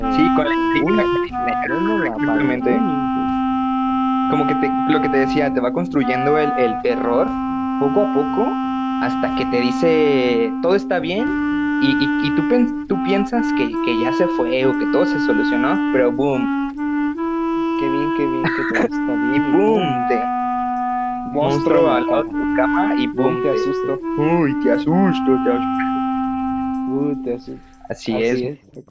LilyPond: \new Staff \with { instrumentName = "clarinet" } { \time 4/4 \tempo 4 = 70 c'8 e'8 f'8 b8 e'8 d'8 c'4~ | c'2. b4 | c'1~ | c'4 d'2 c'8 d'8 |
e'4 d'2 cis'8 d'8 | e'2 d'4 b4~ | b4 e'4 d'4 fis'4 | e'8 d'8 c'2. | }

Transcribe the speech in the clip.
de... Sí, con la Uy, la prendo, la apago. Como que te, lo que te decía, te va construyendo el, el terror poco a poco hasta que te dice, todo está bien, y, y, tú, tú piensas que, ya se fue o que todo se solucionó, pero boom. Qué bien, qué bien, que todo está bien. y, boom, te monstruo al lado de tu cama y boom, te, asusto. Uy, te asusto, te asusto. Uy, te asusto. Así, es.